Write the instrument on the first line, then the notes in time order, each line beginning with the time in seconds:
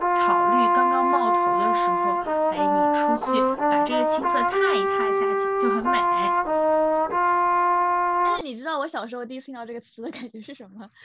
trombone
0.00 F4
2.25 D#4
2.55 D4
3.25 C4
3.58 D4
3.89 D#4
4.23 F4
4.52 G4
5.84 F4
6.45 D#4
7.10 F4